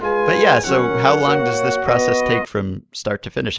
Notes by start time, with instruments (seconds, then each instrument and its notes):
0.00 tuba G#3, trombone F4, horn B4, trumpet G#5
0.63 tuba F#3, trombone C#4, horn A#4, trumpet F#5
1.23 tuba A#3, trombone F#4, horn C#5
1.86 tuba B3, horn B4, trumpet D#5